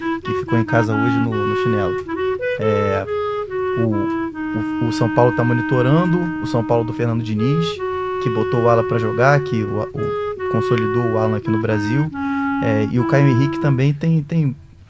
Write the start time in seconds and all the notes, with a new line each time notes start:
0.00 E4
0.22 F#4
0.45 E4
0.65 D#4
0.87 C#4
1.28 F#4
2.05 E4
2.15 F#4
2.39 B4
2.59 A4
3.03 G#4
3.46 F#4
3.88 E4
4.31 D#4
7.35 G#4
7.76 F#4
9.94 G#4
10.36 F#4
11.42 E4
11.65 D#4
12.10 C#4
12.94 E4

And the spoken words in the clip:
que ficou em casa hoje no, no chinelo. É, o, o, o São Paulo está monitorando, o São Paulo do Fernando Diniz, que botou o Alan para jogar, que o, o- consolidou o Alan aqui no Brasil. É, e o Caio Henrique também tem, tem